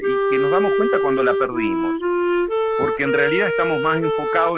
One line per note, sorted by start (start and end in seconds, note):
0.00 1.50 G4
1.50 1.99 E4
1.99 2.48 F4
2.48 2.98 A4
3.03 4.00 A#4
4.00 4.50 A4